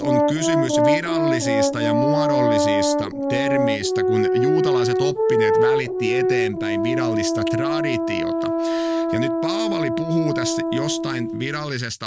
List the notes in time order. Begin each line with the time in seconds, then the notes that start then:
0.00 D4
0.35 E4
0.67 D4
1.05 E4
1.39 C#4
1.71 D4
3.10 C#4
3.79 F#4
5.15 A4
5.87 F#4
6.51 E4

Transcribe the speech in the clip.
on kysymys virallisista ja muodollisista termiistä, kun juutalaiset oppineet välitti eteenpäin virallista traditiota. Ja nyt Paavali puhuu tässä jostain virallisesta